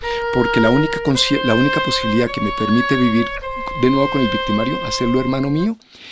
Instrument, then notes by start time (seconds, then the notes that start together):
oboe
0.02 A#4
1.14 C5
2.26 C#5
3.42 C5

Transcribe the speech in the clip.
porque la única, la única posibilidad que me permite vivir de nuevo con el victimario, hacerlo hermano mío,